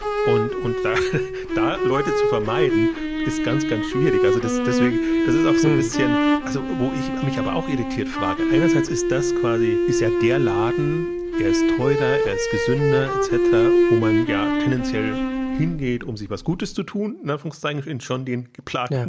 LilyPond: \new Staff \with { instrumentName = "viola" } { \time 4/4 \tempo 4 = 122 gis'4 fis'2 e'8 fis'8 | gis'4 fis'8 e'8 dis'2 | fis'4 b4 e'2 | d'4 c'2.~ |
c'8 d'8 e'4 f'2~ | f'2. e'4 | a'4 ais'4 a'8 g'8 f'4~ | f'8 e'8 d'4 c'2 | }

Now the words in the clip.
und, und da, da Leute zu vermeiden, ist ganz, ganz schwierig. Also das, deswegen, das ist auch so ein hm. bisschen, also wo ich mich aber auch irritiert frage. Einerseits ist das quasi, ist ja der Laden, er ist teurer, er ist gesünder etc., wo man ja tendenziell hingeht, um sich was Gutes zu tun, in Anführungszeichen, in schon den geplanten ja.